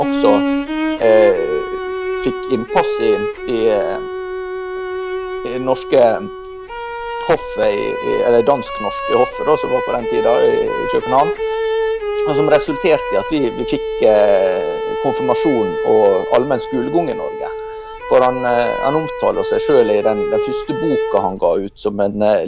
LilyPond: \new Staff \with { instrumentName = "violin" } { \time 4/4 \tempo 4 = 90 cis'4 dis'8 f'8 fis'2 | gis'4 fis'2.~ | fis'2 ais'4 b'4~ | b'4 cis''4 b'4 a'4 |
b'8 a'16 gis'16 a'4 gis'4 b'4 | a'1~ | a'2. b'4~ | b'4 a'4 gis'4 a'4 | }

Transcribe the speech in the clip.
også eh, fikk innpass i, i, i norske hoffet, eller dansk-norske hoffet som var på den tida i København. Og som resulterte i at vi, vi fikk eh, konfirmasjon og allmenn skolegang i Norge. For han, eh, han omtaler seg sjøl i den, den, første boka han ga ut som en eh,